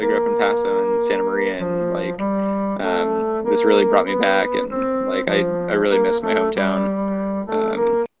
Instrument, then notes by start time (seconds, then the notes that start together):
bassoon
0.00 A#3
1.59 F3
2.17 G3
2.81 A3
3.44 A#3
4.05 B3
4.69 C4
5.26 F3
5.89 A#3
6.21 A3
6.55 G3
7.46 A3
7.75 A#3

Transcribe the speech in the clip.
I grew up in Paso and Santa Maria and like, um, this really brought me back and like I, I really miss my hometown. Um,